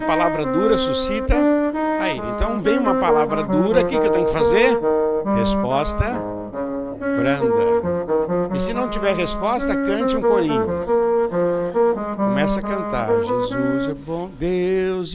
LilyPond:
\new Staff \with { instrumentName = "bassoon" } { \time 4/4 \tempo 4 = 138 dis'4 c'2 d'4 | dis'4 gis4 cis'8 c'8 ais8 gis8 | fis8 f8 dis4 ais4 dis4 | g4 gis4 gis,4 cis4 |
cis'4 ais4 f8 dis8 f8 fis8 | gis2 cis'4 c'8 ais8 | a8 f8 ais4 f4 ais8 gis8 | g4 gis4 ais8 b8 cis'4 | }